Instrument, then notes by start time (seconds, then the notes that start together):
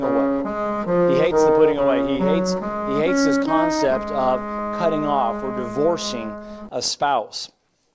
bassoon
0.01 C#3
0.44 G#3
0.85 F3
1.30 D#3
1.76 C#3
2.18 F#3
2.60 G#3
3.04 C#4
3.45 D#4
3.90 G#3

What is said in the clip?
away. He hates the putting away. He hates, he hates this concept of cutting off or divorcing a spouse.